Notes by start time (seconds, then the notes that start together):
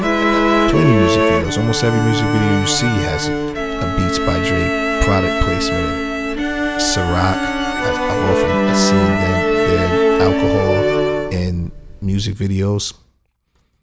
0.00 G#3 E4 B4 E5
0.71 A3 A4 C#5
1.42 D3 D4 F#5
3.54 A3 C#4 E5
6.35 D4 F#5
7.06 C#4
7.79 B3 B4
8.14 A3
8.47 G3 E5
9.17 A3 A4
9.89 C#4
10.26 D5
10.62 D3 F#4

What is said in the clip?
uh, plenty music videos. Almost every music video you see has a Beats by Dre product placement in it. Ciroc, I've often seen them their alcohol in music videos.